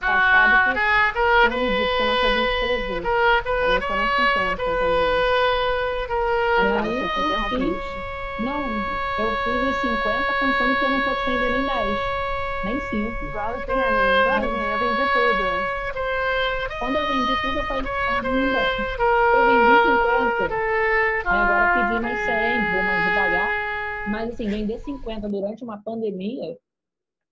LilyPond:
\new Staff \with { instrumentName = "oboe" } { \time 4/4 \tempo 4 = 79 fis'4 gis'8 ais'8 b'2 | ais'8 b'8 cis''4 b'2 | ais'4 dis''4 cis''2~ | cis''1~ |
cis''2 c''4 cis''4~ | cis''4 c''4 dis''4. cis''8 | c''4 ais'2 a'4 | f'4 gis'2. | }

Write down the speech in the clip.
passado que tinham me dito que eu não sabia escrever. Também foram 50 também. Mas fala, você te interrompi. Não, eu fiz os 50 pensando que eu não fosse vender nem 10, nem 5. Igualzinho a mim, igualzinho, eu vendi tudo. Quando eu vendi tudo, eu falei, caramba, eu vendi 50. Aí agora pedi mais 100, vou mais devagar. Mas assim, vender 50 durante uma pandemia,